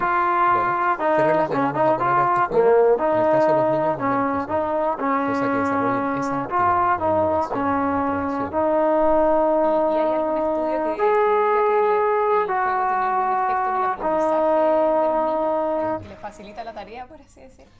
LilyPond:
\new Staff \with { instrumentName = "trombone" } { \time 4/4 \tempo 4 = 120 f'2 dis'4 cis'8 dis'8 | f'4 ais4 dis'2 | cis'4 dis'4 cis'2~ | cis'4 f'4 dis'4 cis'4~ |
cis'4 dis'2.~ | dis'2 gis'2~ | gis'4 fis'2. | dis'1 | }